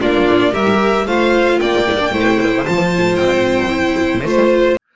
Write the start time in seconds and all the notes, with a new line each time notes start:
0.00 A#3 D4 F4 D5
0.52 G3 G4 A#4 E5
1.06 A3 F4 C5 F5
1.59 A#3 D5 G5
1.87 E4
1.98 D4
2.12 A3 E4 C5
2.65 F3 F4 A5
3.15 C4 G5
3.68 E4
4.24 A3 F4 C5